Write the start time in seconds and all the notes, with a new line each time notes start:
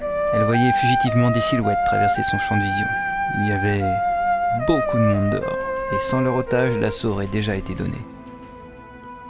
0.00 D5
0.52 G5
1.06 D#5
1.62 F5
2.14 G5
3.78 F5
4.59 D#5
4.86 D5
5.13 D#5
5.40 C5
6.45 A#4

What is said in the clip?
elle voyait fugitivement des silhouettes traverser son champ de vision. Il y avait beaucoup de monde dehors, et sans leur otage, l'assaut aurait déjà été donné.